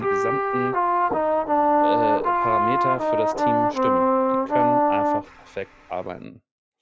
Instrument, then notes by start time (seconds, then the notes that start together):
trombone
0.00 G4
0.73 F4
1.12 D#4
1.46 D4
2.24 F4
2.98 D#4
3.36 D4
3.73 C4
4.48 D4